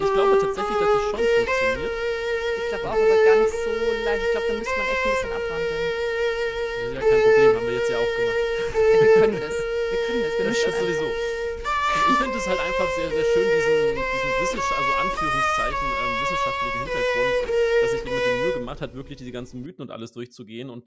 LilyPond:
\new Staff \with { instrumentName = "viola" } { \time 4/4 \tempo 4 = 103 g'4 gis'4 ais'8 c''8 ais'4~ | ais'4 a'4 ais'2 | c''4 ais'2. | a'4 ais'2 a'4 |
ais'1 | d''4 c''4. ais'4. | c''4 cis''4 dis''4 cis''4~ | cis''4 b'4 ais'4 b'4 | }